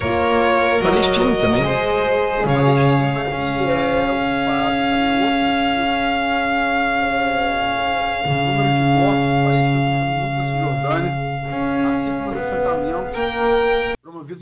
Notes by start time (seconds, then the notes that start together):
0.00 A#3 F4 A#4 C#5
0.80 F#3 F#4 D#5
1.63 G#3 G#4 C5
2.44 C#3 C#5 F5
3.26 C#4 G#4
8.24 C#3
11.50 C#4
12.34 B3
13.13 A#3 A#4 G5